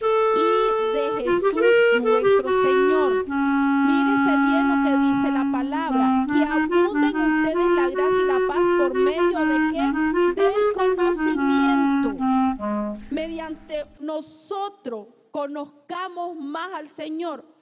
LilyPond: \new Staff \with { instrumentName = "clarinet" } { \time 4/4 \tempo 4 = 148 a'2. f'8 g'16 a'16 | ais'4 a'8 g'8 fis'2 | cis'1~ | cis'2~ cis'8 c'4 d'8 |
dis'8 f'8 d'8 dis'4 f'4 fis'8~ | fis'4 f'4 fis'8 f'8 dis'4 | cis'8 dis'8 f'8 g'8 gis'8 fis'8 f'8 dis'8 | cis'2 c'4 gis4 | }